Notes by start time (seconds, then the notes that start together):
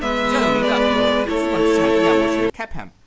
0.00 G#3 B3 B4 E5
0.62 D5
1.26 A3 E4 A4 C#5